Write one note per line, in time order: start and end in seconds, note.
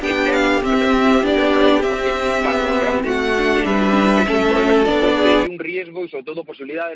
0.00 0.62 B3
0.00 0.61 D4
0.00 3.03 G4
0.00 0.32 G5
0.32 0.62 F5
0.62 1.22 C4
0.62 1.23 C4
0.62 1.25 E5
1.22 1.83 B3
1.22 1.82 D4
1.22 1.82 D5
1.82 3.34 C4
1.82 2.43 C4
1.82 3.03 E5
2.45 3.04 B3
3.03 3.64 A3
3.03 3.64 F#4
3.03 3.65 F#5
3.37 4.25 D4
3.65 4.26 G3
3.65 4.26 B4
3.65 4.84 E5
4.25 4.86 A3
4.25 4.85 C#4
4.25 5.16 A4
4.84 5.46 B3
4.84 5.46 D4
4.84 5.45 D5
5.16 5.46 G#4